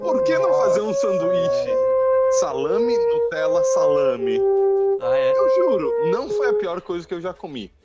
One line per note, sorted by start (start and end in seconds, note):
0.00 0.83 C5
0.84 1.66 C#5
1.66 2.49 C5
2.50 3.33 A#4
3.34 4.17 C5
4.17 5.00 G4
5.00 5.81 C5
5.81 6.23 A#4
6.25 6.67 G#4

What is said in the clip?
Por que não fazer um sanduíche? Salame, Nutella, salame. Ah, é? Eu juro, não foi a pior coisa que eu já comi.